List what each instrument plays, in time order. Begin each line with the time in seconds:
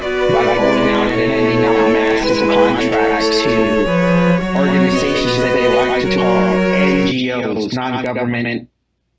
0.00 cello B3, viola F#4, violin B4 D5
0.30 cello A3
0.57 cello G#3, viola E4
1.10 cello A3, violin A4 C#5
2.20 cello G#3, violin B4
2.75 cello A3, violin A4 C#5
3.84 cello F3, viola G#4, violin B4
4.38 cello F#3, viola F#4, violin C#5
4.93 cello B3, violin D#5
5.23 violin B4
6.03 cello F#3, violin A#4 C#5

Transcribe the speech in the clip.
by going out and handing out massive contracts to organizations that they like to call NGOs, non-government